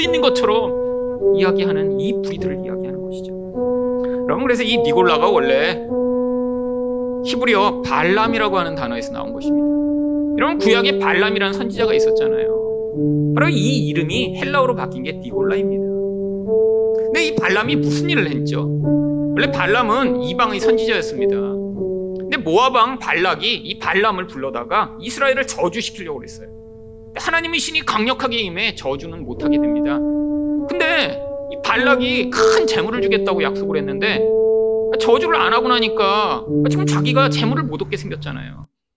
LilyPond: \new Staff \with { instrumentName = "tuba" } { \time 4/4 \tempo 4 = 51 b4 g4 fis4 b4 | ais4 b2 cis'4 | d'4 g4 a4 d4 | fis4 g4 a4 d4 |
d'8 cis'8 b8 a8 g8 fis8 a4~ | a1~ | a4 d'4 cis'4 b8 a8 | g4 a2 d4 | }